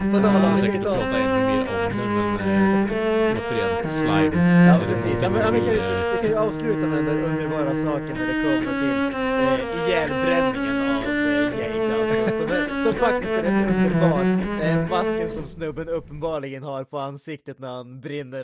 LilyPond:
\new Staff \with { instrumentName = "cello" } { \time 4/4 \tempo 4 = 125 g2 c'4. ais8 | gis4 g4 a4 ais4 | dis4 f4 ais,2 | ais4 dis2.~ |
dis4 dis'4 cis'4 c'4 | ais4 c'4 cis'4 d'4 | a2 d'8 cis'8 b8 a8 | g8 fis8 e8 fis8 gis8 e8 a4 | }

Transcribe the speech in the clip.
På kan ju säkert att ta... prata ännu mer om den, men äh, återigen, slime. Ja, är det precis. Ja, men, ja, vi, kan, vill, ju- eh, vi kan ju avsluta med den där underbara saken när det kommer till eh, ihjälbränningen av eh, Jake, alltså, som, är, som faktiskt är rätt underbar. Eh, masken som snubben uppenbarligen har på ansiktet när han brinner.